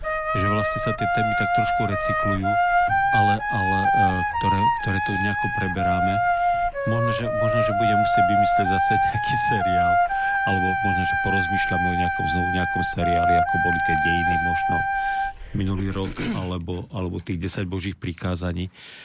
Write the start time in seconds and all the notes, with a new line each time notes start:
0.02 D#5
0.97 F5
1.89 D#5
2.42 F5
2.88 G5
3.38 G#5
3.84 G5
4.08 G#5
4.32 A#5
4.78 G#5
5.76 F5
6.73 C#5
7.23 D#5
7.70 F5
8.63 G5
9.12 G#5
9.59 F5
10.08 G5
12.97 F5
13.44 G5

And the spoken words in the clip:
že vlastne sa tie témy tak trošku recyklujú, ale, ale uh, ktoré, ktoré tu nejako preberáme. Možno že, možno, že budem musieť vymyslieť zase nejaký seriál, alebo možno, že porozmýšľame o nejakom, znovu nejakom seriáli, ako boli tie dejiny možno minulý rok, alebo, alebo tých 10 božích prikázaní.